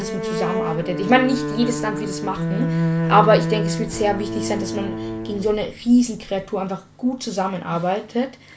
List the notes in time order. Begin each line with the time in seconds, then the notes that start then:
0.00 A3
0.81 D3
2.35 E3
3.91 A2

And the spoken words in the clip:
dass man zusammenarbeitet. Ich meine, nicht jedes Land wird es machen, aber ich denke, es wird sehr wichtig sein, dass man gegen so eine Riesenkreatur einfach gut zusammenarbeitet